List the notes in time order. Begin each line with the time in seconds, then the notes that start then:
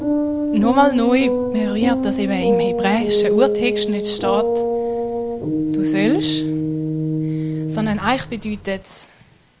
0.00 D4
0.61 C4
1.18 B3
1.80 C4
2.40 A#3
2.98 G#3
4.21 A#3
5.43 D#3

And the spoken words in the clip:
nochmal neu berührt, dass eben im hebräischen Urtext nicht steht, du sollst, sondern eigentlich bedeutet es,